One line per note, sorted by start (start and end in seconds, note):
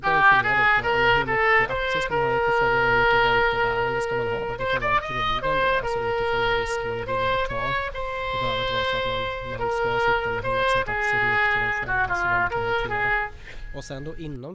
0.02 0.43 G4
0.43 0.83 G#4
0.83 1.24 A#4
1.27 1.68 A4
1.68 2.09 C5
2.09 4.58 A#4
4.58 4.79 C5
4.80 5.01 D5
5.01 5.42 D#5
5.42 5.82 C5
5.82 7.07 A#4
7.07 7.48 C5
7.48 7.90 C#5
7.94 9.58 C5
9.58 10.42 A#4
10.43 10.85 C5
10.86 11.86 G#4
11.86 12.07 F#4
12.08 12.50 F4
12.50 12.88 A#4
12.88 13.30 G#4